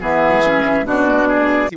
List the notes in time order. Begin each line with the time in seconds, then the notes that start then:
0.00 E3 B3 G#4 E5
0.43 C#4
0.84 B2 D4 F#4 D5
1.28 G#4